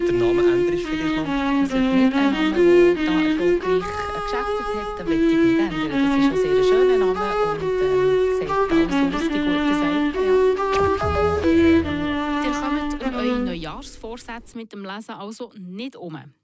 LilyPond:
\new Staff \with { instrumentName = "viola" } { \time 4/4 \tempo 4 = 142 f'2 dis'4 cis'4 | c'4 cis'8 dis'8 f'4 dis'4 | f'8 fis'8 gis'2. | e'4. dis'8 cis'4 fis'4~ |
fis'4 gis'4 fis'2 | g'8 e'8 cis'8 d'16 e'16 d'2 | fis'4 g'4 gis'4 e'4 | d'2~ d'8. c'16 b4 | }